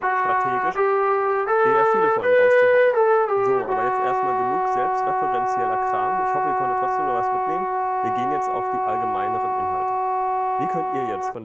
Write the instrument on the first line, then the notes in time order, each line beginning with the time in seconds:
trombone
0.02 F#4
0.75 G4
1.47 A4
2.22 B4
2.94 A4
3.28 G4
3.67 F#4